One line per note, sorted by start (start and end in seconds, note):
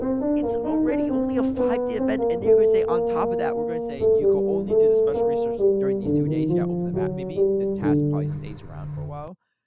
0.00 0.20 C4
0.20 0.43 D4
0.43 0.64 A#3
0.64 0.86 D#4
0.88 1.09 D4
1.09 1.54 C4
1.57 1.98 B3
1.98 2.18 C4
2.18 2.41 A#3
2.44 2.86 A3
2.86 3.98 A#3
4.00 4.21 A3
4.21 4.65 G3
4.68 5.13 A3
5.14 5.58 A#3
5.58 6.03 G3
6.04 6.26 D3
6.26 6.48 D#3
6.48 6.93 F3
6.94 7.35 F#3
7.35 7.80 G3
7.81 8.26 D3